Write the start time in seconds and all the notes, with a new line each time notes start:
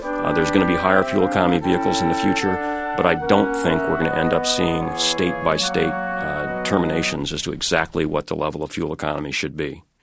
0.00 B3 D4 G4 D5
0.80 C4 E5
1.19 D4 F5
1.60 C#4 E4 A4 G5
2.39 D4 F#5
3.19 A#3 C#4 F#4
3.62 E5
3.98 B3 D#5
4.79 E3 G#4 C#5
5.22 A#3
5.41 G#3
5.58 F#3 A#3 F#4
6.39 B2 F#3 D#5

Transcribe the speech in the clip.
Uh, there's going to be higher fuel economy vehicles in the future, but I don't think we're going to end up seeing state by state uh, terminations as to exactly what the level of fuel economy should be.